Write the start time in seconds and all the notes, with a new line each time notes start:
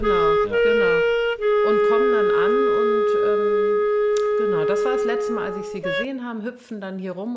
0.01 G#4
0.49 A#4
1.38 G#4
5.83 C#5